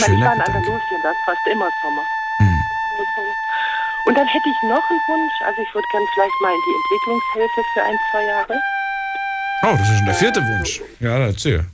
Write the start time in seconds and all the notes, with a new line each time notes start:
0.00 A5
5.76 A#5
6.28 C6
7.39 A#5
7.90 A5
8.50 G5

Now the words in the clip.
meine, ich war in. Andalusien, da ist fast immer Sommer. Hm. Sommer. Und dann hätte ich noch einen Wunsch. Also ich würde gern vielleicht mal in die Entwicklungshilfe für ein, zwei Jahre. Oh, das ist schon der vierte Wunsch. Ja, erzähl.